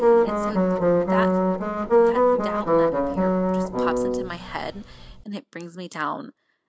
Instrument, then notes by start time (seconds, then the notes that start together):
bassoon
0.00 A#3
0.26 G#3
0.54 F#3
0.79 F3
1.06 F#3
1.59 G#3
1.89 A#3
2.13 B3
2.37 G#3
2.65 E3
2.90 C#3
3.15 F#3
3.71 B2